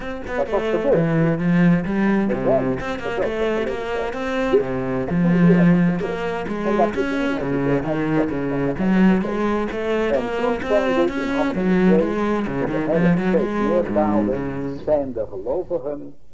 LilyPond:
\new Staff \with { instrumentName = "cello" } { \time 4/4 \tempo 4 = 130 c'8 b8 a4 e4 f4 | g4 c4 c'8 ais8 a4 | ais4 c'4 c4 f4~ | f4 ais4 gis4 cis'4 |
cis4 dis4 cis4 fis4 | gis4 a4 ais4 c'4 | cis'4 fis4 gis4 cis8 dis8 | f8 fis8 gis4 gis,4 cis4 | }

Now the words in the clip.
Dat was gebeurd hier. We zijn gedoopt, dat verleden tijd. Dus, dat toen hier was het gebeurd. En daartussenin heb je de uitstotting van de Heilige Geest. En toen zijn dus in Handelingen 2, toen de Heilige Geest neerdaalde, zijn de gelovigen